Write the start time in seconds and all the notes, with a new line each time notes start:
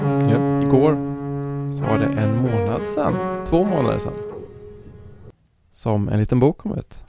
0.00 C#3
1.85 C#4
2.15 C4
2.47 A#3
2.76 G#3
3.10 F#3
3.69 G#3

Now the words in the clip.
Ja. igår, så var det en månad sedan, två månader sedan, som en liten bok kom ut.